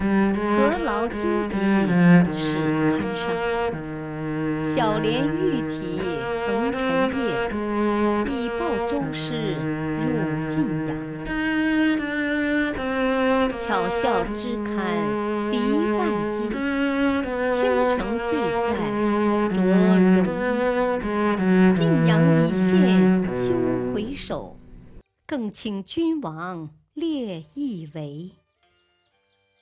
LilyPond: \new Staff \with { instrumentName = "cello" } { \time 4/4 \tempo 4 = 80 g8 gis8 ais8 gis8 g8 f8 dis4 | ais4 dis2. | ais4 c'8 ais8 gis4 ais4 | dis2. dis'4 |
d'4 c'4 ais4 gis4~ | gis2 cis'4 b4 | ais4 gis4 fis4 b4 | gis8 fis8 e4 fis4 b,4 | }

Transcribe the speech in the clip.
何劳金棘使堪伤。”小莲玉体横陈夜，以报周师入晋阳。巧笑之堪敌万机，倾城醉在着绒衣。晋阳已陷休回首，更请君王列一围。